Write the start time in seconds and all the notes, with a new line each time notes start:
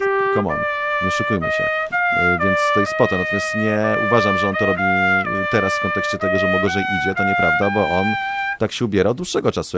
0.00 G4
0.48 D5
1.40 D#5
1.91 F5
2.39 D5
2.85 D#5
3.82 D5
4.52 D#5
4.77 F5
5.24 D5
6.19 D#5
6.66 F#5
7.15 F5
7.62 G5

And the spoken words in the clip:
come on nie oszukujmy się. Y, więc to jest spota. Natomiast nie uważam, że on to robi teraz w kontekście tego, że mu gorzej idzie. To nieprawda, bo on tak się ubiera od dłuższego czasu.